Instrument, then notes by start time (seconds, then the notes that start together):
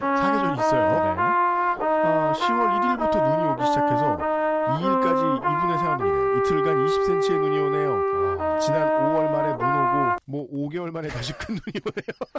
trombone
0.00 C#4
0.57 D#4
1.17 F4
1.81 D#4
2.40 F4
2.98 D#4
3.58 D4
4.20 D#4
4.81 C4
5.43 F4
5.99 G4
8.38 D#4
9.60 F4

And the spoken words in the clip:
사계절이 있어요. 네. 어, 10월 1일부터 눈이 오기 시작해서 2일까지 이분의 사연은 이래요. 이틀간 20cm의 눈이 오네요. 아. 지난 5월 말에 눈 오고 뭐 5개월 만에 다시 큰 눈이 오네요.